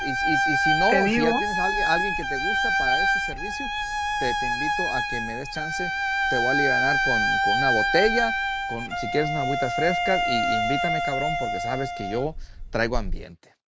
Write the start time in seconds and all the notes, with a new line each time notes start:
0.00 G5
1.12 G#5
2.22 G5
3.37 G#5
5.54 G5
8.90 F5